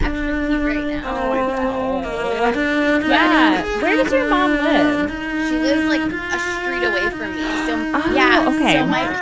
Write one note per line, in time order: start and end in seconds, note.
0.02 1.03 D4
1.03 2.03 C4
2.03 2.54 A#3
2.54 3.01 D4
3.01 3.52 D#4
3.56 3.81 G#4
3.81 4.07 D#4
4.08 5.08 D4
5.08 6.10 D#4
6.10 7.11 F4
7.11 9.15 D#4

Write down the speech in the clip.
extra cute right now. Oh, I bet. Oh. Yeah. Where does your mom live? She lives like a street away from me. So Oh, yeah, okay. so my Wow.